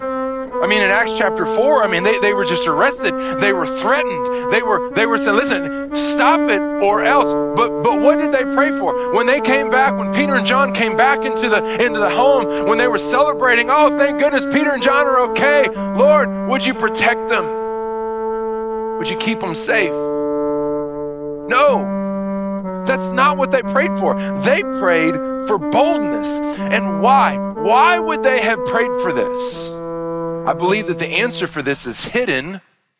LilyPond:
\new Staff \with { instrumentName = "bassoon" } { \time 4/4 \tempo 4 = 61 c'8 b8 a4 b4 c'4 | b4 cis'4 d'4 d4 | d'8 cis'8 b8 a8 g4 a4 | d2 d'8 cis'8 b8 a8 |
g4 a2. | d2 g4 fis4 | g4 c'4 d'4 g4 | a4 b4 e2 | }